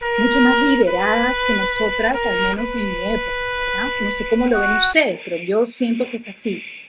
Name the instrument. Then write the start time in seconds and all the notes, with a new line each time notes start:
oboe
0.01 A#4
0.86 B4
2.13 A#4
2.57 B4
4.51 F#4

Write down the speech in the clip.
mucho más liberadas que nosotras, al menos en mi época, ¿verdad? No sé cómo lo ven ustedes, pero yo siento que es así.